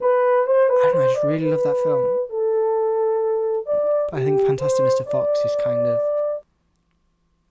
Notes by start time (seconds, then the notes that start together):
0.01 B4
0.47 C5
0.69 B4
0.92 C5
1.14 D5
1.41 B4
2.29 A4
3.66 D5
4.12 G4
4.58 C5
5.05 D5